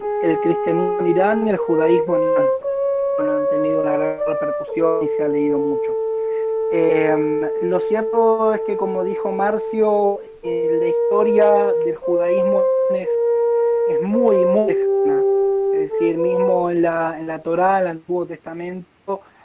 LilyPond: \new Staff \with { instrumentName = "horn" } { \time 4/4 \tempo 4 = 115 gis'2. ais'4 | c''4 cis''2. | d''4 a'2.~ | a'1~ |
a'1 | ais'2. c''4~ | c''4 ais'2 c''4 | g'2~ g'8 a'8 b'4 | }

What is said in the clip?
el cristianismo en Irán y el judaísmo en Irán. Bueno, han tenido una gran repercusión y se ha leído mucho. Eh, lo cierto es que, como dijo Marcio, eh, la historia del judaísmo es, es muy, muy lejana. Es decir, mismo en la, en la Torá, el Antiguo Testamento,